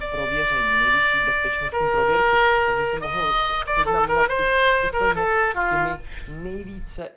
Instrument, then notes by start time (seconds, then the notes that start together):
oboe
0.00 D5
1.72 A#4
3.00 D#5
3.66 D5
3.85 A4
4.08 A#4
4.28 C5
4.92 A#4
5.15 A4
5.54 F4